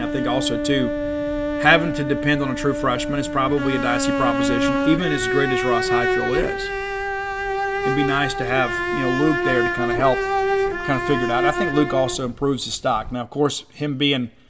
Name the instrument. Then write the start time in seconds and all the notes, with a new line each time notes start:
cello
0.00 D4
3.57 C#4
4.99 F#4
6.44 G4
8.56 F4
10.01 G4
10.71 F4